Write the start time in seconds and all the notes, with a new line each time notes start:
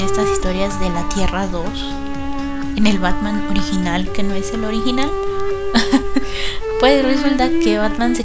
0.00 G4
0.39 D4
1.62 C#4
2.85 D4
4.06 G4
6.60 A4
7.00 D4
7.38 E4
7.80 D4
8.02 E4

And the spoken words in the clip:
estas historias de la Tierra 2, en el Batman original, que no es el original, Pues resulta que Batman se